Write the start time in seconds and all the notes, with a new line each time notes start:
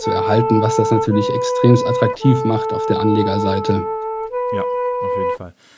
0.00 A4
1.09 B4
2.19 A4
4.30 B4